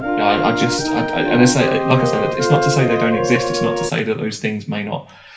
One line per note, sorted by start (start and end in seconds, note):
0.00 0.80 D4
0.00 0.79 F4
0.00 1.56 A#4
0.00 0.78 F5
0.78 1.18 D#4
0.78 1.20 D#4
0.78 1.56 G5
1.18 1.56 D4
1.18 1.55 F4
1.55 1.97 C4
1.55 2.33 G4
1.55 3.51 C5
1.55 2.36 D#5
1.99 2.35 A#3
2.35 3.13 A3
2.35 3.89 F4
2.35 2.76 F5
2.76 3.13 D#5
3.13 3.89 A#3
3.13 3.89 C#5
3.53 3.89 A#4